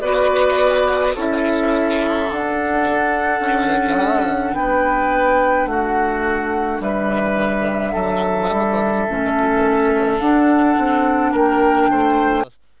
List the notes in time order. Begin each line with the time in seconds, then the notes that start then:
0.00 B3 F#4 B4 D5
1.15 C#4 E4 A4 E5
2.26 D4 F#5
3.40 C#4
4.53 B3 B4 G5
5.66 A3 F#4 F#5
6.80 G3 B4 E5
7.92 F#3 A4
8.51 G3
9.08 A3 C#4
10.19 D4 F#5
10.78 C4
11.31 A#3 A#4 G5
11.91 A3 C5